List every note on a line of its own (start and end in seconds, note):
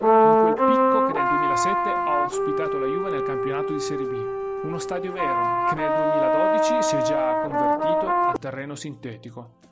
0.01 0.57 A3
0.57 1.15 C4
1.16 2.31 F4
2.31 5.18 G4
5.18 5.75 F4
5.76 7.49 D#4
7.50 7.78 D4
7.78 8.06 D#4
8.06 8.35 F4